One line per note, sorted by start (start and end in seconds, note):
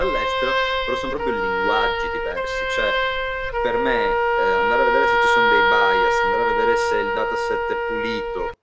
0.00 1.16 C5
1.18 2.35 A#4
2.35 3.52 C5
3.52 8.52 A#4